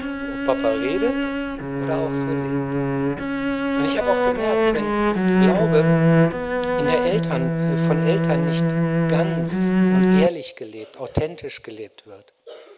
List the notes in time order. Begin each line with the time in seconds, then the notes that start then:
0.00 C#4
1.59 C#3
3.19 C#4
3.98 B3
4.35 A3
4.76 G#3
5.15 F#3
5.58 E3
6.31 B3
7.11 E3
9.51 F#3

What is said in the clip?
ob Papa redet oder auch so lebt. Und ich habe auch gemerkt, wenn Glaube in der Eltern, äh, von Eltern nicht ganz und ehrlich gelebt, authentisch gelebt wird,